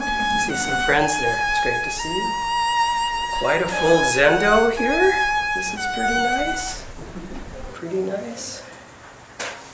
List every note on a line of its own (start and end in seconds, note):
0.00 0.49 G#5
0.49 0.99 F#5
1.00 1.98 G#5
1.98 3.71 A#5
3.71 4.21 G#5
4.25 4.75 F#5
4.76 5.76 G#5
5.76 6.76 F#5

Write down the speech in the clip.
See some friends there. It's great to see you. Quite a full Zendo here. This is pretty nice. Pretty nice.